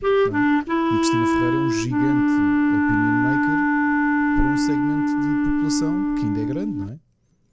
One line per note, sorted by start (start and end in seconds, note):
0.02 0.30 G4
0.30 0.62 D4
0.66 1.87 E4
1.87 6.87 D4